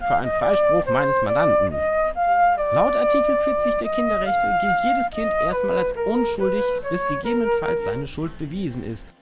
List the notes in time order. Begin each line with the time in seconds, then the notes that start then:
0.00 F5
0.22 D#5
0.41 D5
0.85 C5
1.27 D5
1.70 D#5
2.15 F5
2.57 D5
3.83 D#5
4.25 F5
5.12 D#5
5.51 B4
5.95 A#4
6.39 B4
6.82 C#5
7.24 A#4